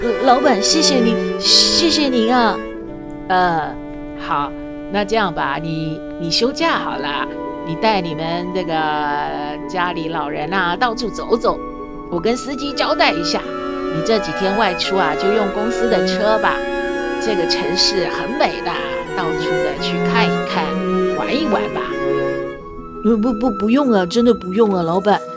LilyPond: <<
  \new Staff \with { instrumentName = "violin" } { \time 4/4 \tempo 4 = 85 d''2. cis''4 | fis''1~ | fis''1~ | fis''1~ |
fis''1 | gis''4 f''4 fis''4 gis''4~ | gis''2. fis''4 | f''4 dis''2 cis''4 | }
  \new Staff \with { instrumentName = "violin" } { \time 4/4 b'4 a'4 b'4 a'4~ | a'1~ | a'1~ | a'1~ |
a'2. d''4~ | d''4 cis''2.~ | cis''2~ cis''8 c''8 ais'8 c''8 | cis''2 c''4 gis'4 | }
  \new Staff \with { instrumentName = "viola" } { \time 4/4 fis'2 e'2 | d'1~ | d'1~ | d'1~ |
d'2. fis'4 | b'4 gis'4 fis'4 f'4~ | f'2. fis'4 | gis'4 ais'8 fis'8 dis'8 gis'16 fis'16 f'4 | }
  \new Staff \with { instrumentName = "cello" } { \time 4/4 b4 fis4 gis4 a4 | d1~ | d1~ | d1~ |
d2 d'4 cis'4 | b4 cis'8 b8 ais8 fis8 cis'4~ | cis'2 ais4 dis4 | f4 fis4 gis4 cis4 | }
>>